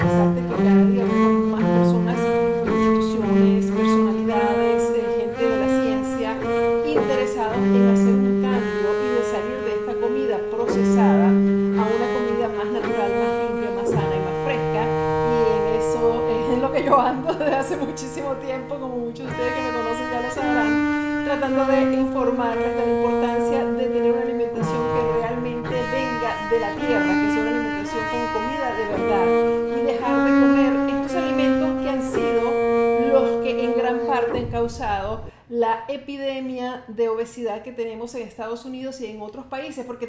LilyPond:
\new Staff \with { instrumentName = "double bass" } { \time 4/4 \tempo 4 = 56 f8 g8 a8 f8 ais8 a8 g8 a8 | ais4 c'4 ais8 gis8 g4 | gis2 g4 gis4 | ais4 dis2.~ |
dis2 dis'4 d'4 | c'4 ais2 dis4 | dis'4 d'4 dis'4 ais4 | cis'4 c'4 ais2 | }